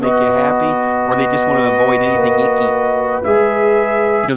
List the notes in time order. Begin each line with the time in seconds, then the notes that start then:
0.00 B3 F#4 B4 D#5
2.14 A#3
3.23 G#3 G#4 E5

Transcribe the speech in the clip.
make you happy or they just want to avoid anything icky. You know,